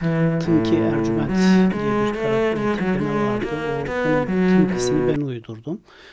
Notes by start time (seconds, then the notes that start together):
0.01 E3
0.45 A2
1.27 F#3
1.72 G#3
2.14 A3
2.56 G#3
2.79 F#3
2.98 G#3
3.43 A#3
3.86 B3
4.27 F#3
4.72 B2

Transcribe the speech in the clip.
Tınki Ercüment diye bir karakter e, tipleme vardı. O onun Tınki'sini ben uydurdum.